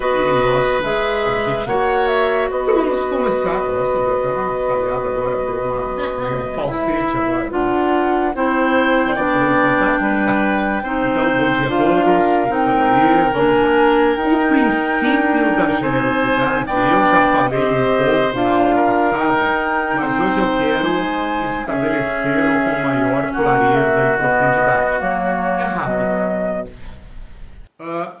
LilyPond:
<<
  \new Staff \with { instrumentName = "flute" } { \time 4/4 \tempo 4 = 72 dis''4 e''4 fis''8 e''8 dis''4~ | dis''1 | e''4 fis''4 g''2~ | g''2 f''4 g''4 |
gis''4 g''2 gis''4 | g''4 dis''4 f''4 g''4~ | g''4 gis''4 e''2 | fis''8 e''8 dis''4 cis''4 dis''4 | }
  \new Staff \with { instrumentName = "oboe" } { \time 4/4 b'2 cis''4 b'4~ | b'1~ | b'2 c''4 d''4 | b'4 c''4. ais'4.~ |
ais'2. c''4 | d''4 c''4. ais'4. | c''2 gis'2 | fis'1 | }
  \new Staff \with { instrumentName = "clarinet" } { \time 4/4 fis'4 gis'4 fis'2~ | fis'1 | e'4 f'4 e'4 d'4~ | d'4 dis'4 f'4 dis'4 |
d'4 dis'2. | d'4 g'4 f'4 dis'4~ | dis'2 cis'2~ | cis'4 b4 ais4 fis4 | }
  \new Staff \with { instrumentName = "bassoon" } { \time 4/4 b4 gis4 ais4 b4~ | b1 | e'4 d'4 c'4 b4 | g4 c'4 d'4 c'4 |
ais4 dis'4 d'4 c'4 | b4 c'4 d'4 dis'4 | c'4 gis4 cis'2 | ais4 b4 fis4 b,4 | }
>>